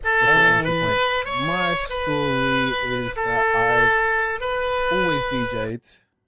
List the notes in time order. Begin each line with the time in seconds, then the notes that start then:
0.03 A4
0.63 B4
1.25 C#5
1.89 B4
3.16 A4
4.40 B4